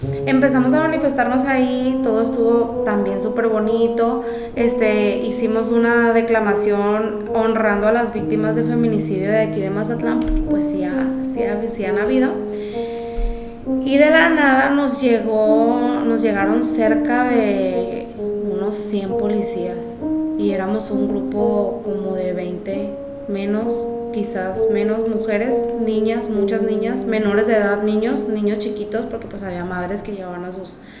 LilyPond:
\new Staff \with { instrumentName = "tuba" } { \time 4/4 \tempo 4 = 66 cis4 cis'4 c'4 b4 | ais4 b4. ais8 gis4 | ais4 dis2 dis'8 d'8 | c'8 ais8 gis4 ais4 c'4 |
cis'4 d'4 dis'8 d'8 c'8 ais8 | gis4 ais4 dis'8 cis'8 c'8 ais8 | gis4 cis'4 ais4 a4 | ais8 gis8 g4 gis2 | }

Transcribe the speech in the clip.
empezamos a manifestarnos ahí, todo estuvo también súper bonito, este, hicimos una declamación honrando a las víctimas de feminicidio de aquí de Mazatlán, porque pues sí, sí, sí han habido. Y de la nada nos llegó, nos llegaron cerca de unos 100 policías y éramos un grupo como de 20 menos, quizás menos mujeres, niñas, muchas niñas, menores de edad, niños, niños chiquitos, porque pues había madres que llevaban a sus,